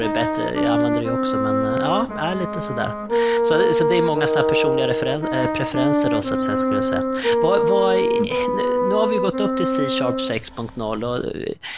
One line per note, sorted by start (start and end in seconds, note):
0.00 0.52 D#4
0.54 1.03 D4
1.03 2.06 C4
2.07 3.08 G#3
3.08 4.11 A#3
4.12 5.16 D#3
5.21 5.72 D#4
5.72 6.23 D4
6.23 7.22 C4
7.22 8.26 A#3
8.28 9.31 B3
9.31 10.34 C4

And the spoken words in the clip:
är bättre, jag använder det också men eh, ja, är lite sådär. Så, så det är många sådana personliga referen, äh, preferenser då så att säga skulle jag säga. Vad, vad, nu har vi gått upp till C-sharp 6.0 och